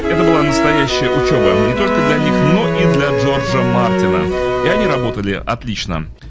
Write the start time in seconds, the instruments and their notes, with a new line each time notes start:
0.00 cello C#4, viola E4, violin G#4 E5
0.47 violin A#4
0.86 cello B3, viola F#4, violin B4 D#5
1.27 cello A3
1.73 cello G#3, viola B3, violin E5
2.16 cello F#3, violin D#5
2.58 cello E3, viola G#4, violin C#5
3.02 cello C#3
3.46 cello F#3, viola F#4, violin A#4
4.30 cello B2, violin B4 D#5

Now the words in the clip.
Это была настоящая учеба не только для них, но и для Джорджа Мартина. И они работали отлично.